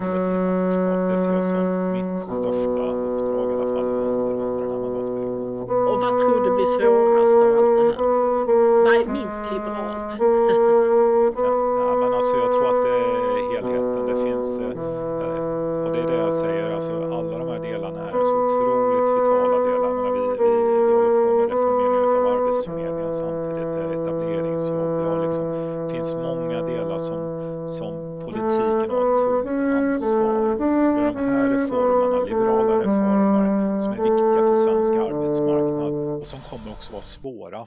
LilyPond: \new Staff \with { instrumentName = "bassoon" } { \time 4/4 \tempo 4 = 53 fis2 b,2~ | b,4 b4 ais4 b8 ais8 | gis4 ais4 b2 | b,4 e2. |
b2 ais4 b4 | e1~ | e4 a8 b8 cis'8 a8 d'8 cis'8 | b8 a8 g4 a4 d4 | }